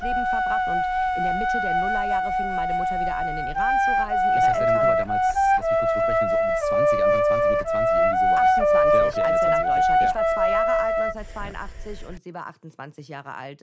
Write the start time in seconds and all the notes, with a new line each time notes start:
0.00 F#5
3.54 G5
4.08 F#5
4.53 E5
5.06 F#5
5.35 G5
5.60 E5
6.61 D5
7.64 E5
8.12 F#5
8.60 D5
9.13 E5
9.63 F#5
10.14 E5